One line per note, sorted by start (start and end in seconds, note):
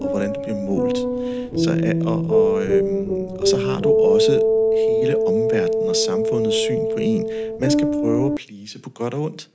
0.00 0.75 C#4
0.75 1.51 B3
1.53 2.28 E3
2.28 2.66 A3
2.68 3.06 G3
3.07 3.40 F#3
3.40 3.78 G3
3.81 7.61 A3
7.63 8.37 D4